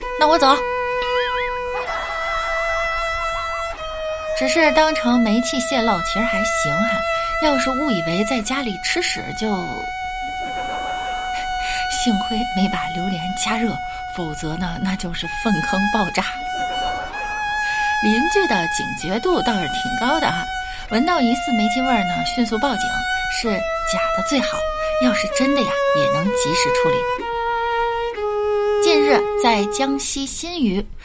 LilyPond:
\new Staff \with { instrumentName = "violin" } { \time 4/4 \tempo 4 = 64 b'2 e''2 | dis''4. e''2~ e''8~ | e''4 fis''2.~ | fis''1~ |
fis''16 gis''4 fis''4 gis''4.~ gis''16~ | gis''16 fis''2 f''4.~ f''16 | fis''4 e''4 dis''4 cis''4 | b'4 ais'4 gis'2 | }